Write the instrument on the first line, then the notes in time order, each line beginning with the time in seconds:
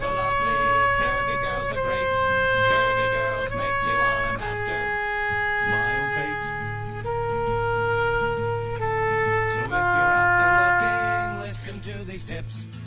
oboe
0.00 C#5
1.75 C5
3.50 C#5
4.40 G#4
7.04 A#4
8.79 A4
9.70 F4